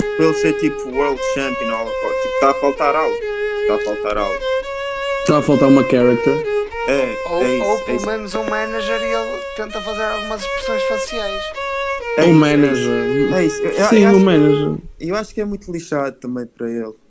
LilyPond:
\new Staff \with { instrumentName = "violin" } { \time 4/4 \tempo 4 = 130 gis'2 ais'8 c''8 cis''4 | c''2 ais'4 gis'4~ | gis'4 cis''8 c''8 cis''2 | c''4 ais'4 gis'8 ais'8 c''4~ |
c''2 cis''2~ | cis''4 dis''4. cis''8 c''4 | dis''4 cis''4 ais'4 gis'4~ | gis'2 ais'4 gis'4 | }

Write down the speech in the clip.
para ele ser tipo World Champion, ou, ou, tipo, está a faltar algo. Está a faltar algo. Está a faltar uma character. É, Ou, é isso. ou é pelo isso. menos um manager e ele tenta fazer algumas expressões faciais. É o isso, é manager. isso. É isso. Eu, eu- Sim, eu o acho, manager. eu acho que é muito lixado também para ele.